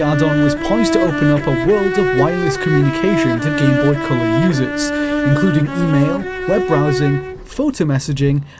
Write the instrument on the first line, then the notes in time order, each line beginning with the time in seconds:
cello
0.00 D4
0.57 E4
1.09 D4
1.39 E4
1.70 F#4
2.26 G4
2.54 F#4
2.81 E4
3.38 D4
3.93 E4
4.52 D4
5.66 C#4
6.20 F#4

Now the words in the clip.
add on was poised to open up a world of wireless communication to Game Boy Color users, including email, web browsing, photo messaging,